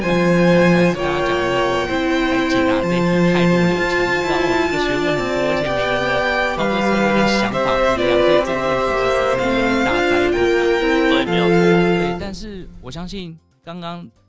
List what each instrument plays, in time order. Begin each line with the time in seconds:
0.00 cello F3, viola F4, violin C5 G#5
0.94 cello A#3, violin C#5 G5
1.88 cello C4, viola E4, violin C5
2.82 cello F3, viola F4, violin A5
3.76 cello F4
4.23 cello E4
4.70 cello D4, violin D5
5.17 cello C4
5.64 cello B3, viola G4, violin G5
6.57 cello G3, violin B4 F5
7.51 cello C4, violin C5 E5
7.95 viola F4, violin B4 D5
8.44 viola G4, violin C5 E5
8.90 cello A#3
9.37 cello A3, viola C4, violin F5
9.87 cello D4, viola F4
10.31 cello A#3, violin A#4 G5
10.80 cello C4, viola E4
11.24 cello F3, viola F4, violin A4 F5